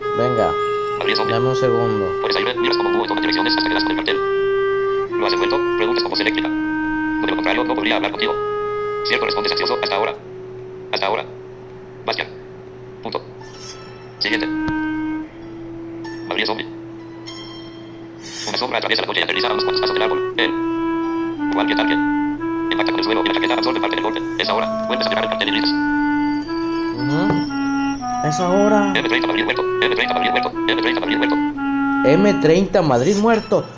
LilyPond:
\new Staff \with { instrumentName = "clarinet" } { \time 4/4 \tempo 4 = 59 gis'4 g'4. f'8 dis'4 | g'4 f'4 dis'2 | gis'2 fis'2~ | fis'2 dis'4 e'4~ |
e'2. fis'4 | e'4 d'4 e'2 | a4 d'4 e'8 d'8 cis'8 b8 | cis'8 e'8 fis'8 b8 e'8 d'8 cis'4 | }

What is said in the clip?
Venga, Madrid zombie. dame un segundo. Puedes ir, miras como búho en todas direcciones hasta que das con el cartel. ¿Lo has devuelto? Preguntas como voz eléctrica. No, de lo contrario, no podría hablar contigo. Cierto, respondes ansioso. Hasta ahora. Hasta ahora. Bastian. Punto. Siguiente. Madrid zombie. Una sombra atraviesa la noche y aterriza a unos cuantos pasos del árbol. Él. Cualquier tal que. Impacta con el suelo y la chaqueta absorbe parte del golpe. Es ahora. Vuelves a mirar el cartel y gritas. Ujú. Es ahora. M30 Madrid muerto. M30 Madrid muerto. M30 Madrid muerto. M30 Madrid muerto.